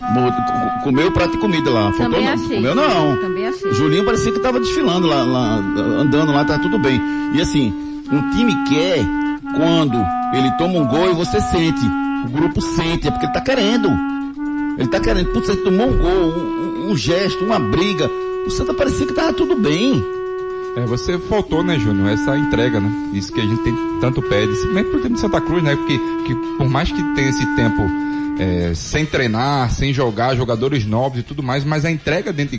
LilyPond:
\new Staff \with { instrumentName = "clarinet" } { \time 4/4 \tempo 4 = 67 b4 e'2 fis'4 | g'4 fis'8 e'8 d'2~ | d'4 cis'4 d'8 cis'8 b4 | a8 b8 cis'8. d'16 e'8 b8 cis'4 |
d'8 e'8 fis'4 e'4 fis'4~ | fis'1 | d'2 e'4 fis'4 | e'2 d'2 | }